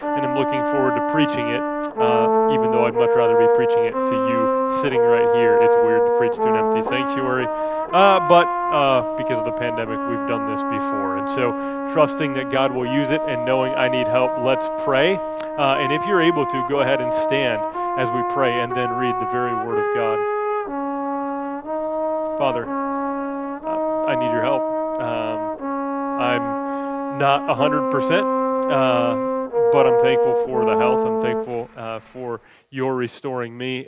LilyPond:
\new Staff \with { instrumentName = "trombone" } { \time 4/4 \tempo 4 = 61 d'2 a4 ais4 | c'4 ais4. a8 cis'8 dis'8 | f'4 dis'4 cis'2~ | cis'4 dis'2. |
f'4 dis'4 f'4 fis'4 | gis'4 cis'4 dis'4 cis'4 | dis'2 cis'2 | c'2 ais4 a4 | }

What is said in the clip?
and I'm looking forward to preaching it. Uh, even though I'd much rather be preaching it to you sitting right here. It's weird to preach to an empty sanctuary. Uh, but uh, because of the pandemic, we've done this before. And so, trusting that God will use it and knowing I need help, let's pray. Uh, and if you're able to, go ahead and stand as we pray and then read the very Word of God. Father, uh, I need your help. Um, I'm not 100%, uh, but I'm thankful for the health. I'm thankful uh, for your restoring me.